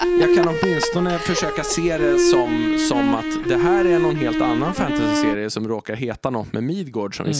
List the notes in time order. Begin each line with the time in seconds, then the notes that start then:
0.01 F4
0.48 A#4
0.97 G#4
1.98 F4
2.45 D#4
2.91 C#4
3.18 D#4
3.44 F4
4.14 D#4
4.65 D4
4.74 C4
4.86 D4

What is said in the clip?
jag kan åtminstone försöka se det som, som att det här är någon helt annan fantasyserie som råkar heta något med Midgård som vi Mm.